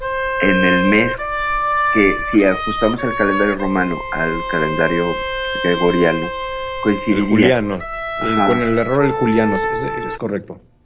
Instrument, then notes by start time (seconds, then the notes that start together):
oboe
0.00 C5
1.17 D5
2.38 D#5
2.97 C#5
3.58 C5
7.79 E5
8.98 A4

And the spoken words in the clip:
en el mes que si ajustamos el calendario romano al calendario gregoriano, El coincidiría. Juliano. Eh, Ajá. con el error el Juliano, es correcto.